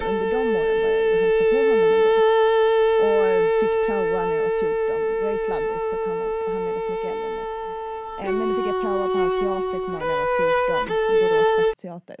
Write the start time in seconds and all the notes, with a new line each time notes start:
0.00 A4
8.26 F#4
10.00 B4
10.88 A4